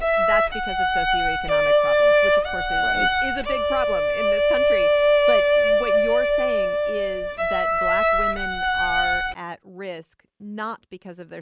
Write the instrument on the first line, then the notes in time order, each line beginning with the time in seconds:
violin
0.00 E5
0.51 F#5
1.48 D5
2.44 F#5
3.44 D5
7.37 E5
8.36 F#5